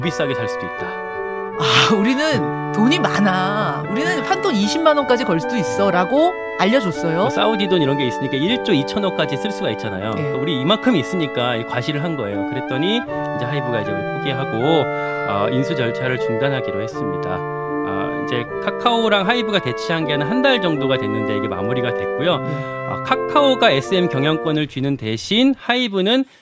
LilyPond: <<
  \new Staff \with { instrumentName = "trumpet" } { \time 4/4 \tempo 4 = 78 d''2 cis''4 d''4~ | d''4 e''4 fis''4 g''4 | e''4 fis''8 g''8 a''4 g''4~ | g''4 e''2. |
fis''8 g''8 a''4 g''4 f''4 | e''2 d''2~ | d''4 cis''4 d''4 e''4 | d''4 e''4 c''4 d''4 | }
  \new Staff \with { instrumentName = "horn" } { \time 4/4 b'4 a'2.~ | a'2. b'4 | a'2. b'4~ | b'4 a'2.~ |
a'4 d''4. cis''8 d''4~ | d''4 cis''4 a'2 | ais'4 a'4 g'2~ | g'2 f'2 | }
  \new Staff \with { instrumentName = "trombone" } { \time 4/4 fis'2 e'4 fis'4~ | fis'4 cis'4 d'2 | e'4 d'2.~ | d'4 cis'2. |
d'8 e'8 fis'4 g'4 a'4 | ais'4 a'8 g'8 f'2 | e'2 d'4 c'4 | b4 c'2 ais4 | }
  \new Staff \with { instrumentName = "tuba" } { \time 4/4 b4 fis8 g8 a4 d4~ | d4 a4 d'8 cis'8 b4 | cis'4 d'4 fis4 g4~ | g4 a2. |
d'4 d4 e4 d4 | g4 a4 d4 d'4 | g4 a4 b4 c'4 | g4 c4 a4 ais4 | }
>>